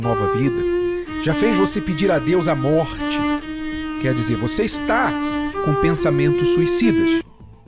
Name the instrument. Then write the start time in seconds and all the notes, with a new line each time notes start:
viola
0.02 G4
0.42 F4
1.07 D#4
1.28 D4
1.70 D#4
2.98 D4
3.41 D#4
4.72 D4
5.53 G4
5.98 F4
6.82 E4